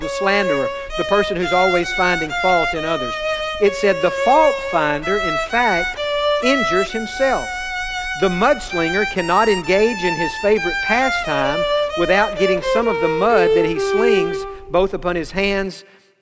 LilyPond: \new Staff \with { instrumentName = "violin" } { \time 4/4 \tempo 4 = 131 cis''2 dis''4 f''4 | fis''4 f''4 dis''2 | cis''2. e''4 | fis''4 d''4 e''4 fis''4~ |
fis''2. g''4 | ais''4 a''2 g''4 | f''8 dis''8 d''4 dis''4 d''8 c''8 | ais'4 a'4 g'2 | }